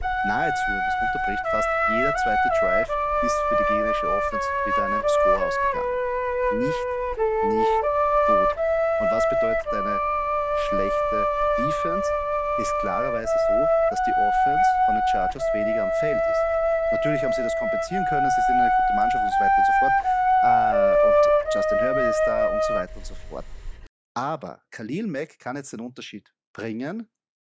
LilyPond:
\new Staff \with { instrumentName = "flute" } { \time 4/4 \tempo 4 = 84 fis''2 e''4 fis''8 e''8 | d''2 cis''4 d''8 cis''8 | b'2 a'4 d''4 | e''4. d''2~ d''8~ |
d''2~ d''8 e''4 fis''8~ | fis''4. e''2~ e''8~ | e''4 fis''2 g''4 | fis''4 d''4 dis''2 | }